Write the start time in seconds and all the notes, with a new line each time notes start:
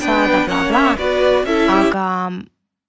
0.00 B3 D4 B4 G5
0.46 A#3 C#4 C#5 F#5
0.72 E5
0.96 B3 F#4 B4 D5
1.44 C#4 E4 A4 E5
1.71 G4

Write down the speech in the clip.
saada bla,, blablabla. Aga,